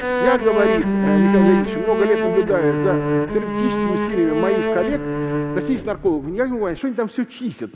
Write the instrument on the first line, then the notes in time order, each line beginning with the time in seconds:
cello
0.00 B3
0.39 A3
0.83 G3
1.64 A3
2.49 D3
3.28 G#3
4.09 A3
4.93 D3